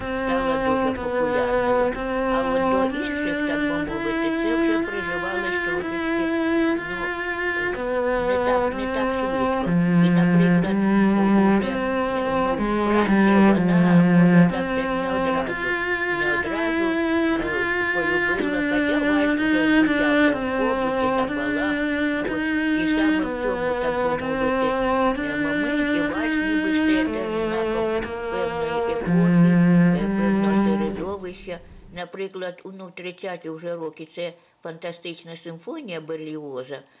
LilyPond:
\new Staff \with { instrumentName = "cello" } { \time 4/4 \tempo 4 = 62 c'4 b4 c'4 d'4 | e'4 f'4 e'4 f'4 | b4 c'4 f4 g4 | c'4 gis8 g8 f4 c'4 |
f'4 e'4 f'4 d'4 | dis'8 d'8 c'4 d'4 dis'4 | b4 c'4 d'4 dis'4 | a4 ais4 f4 g4 | }